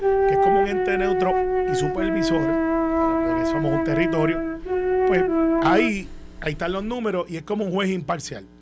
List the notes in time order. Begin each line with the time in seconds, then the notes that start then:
0.00 G4
0.66 F#4
1.97 E4
4.65 F#4
5.27 E4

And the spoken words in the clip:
que es como un ente neutro y supervisor, porque somos un territorio, pues ahí, ahí están los números y es como un juez imparcial,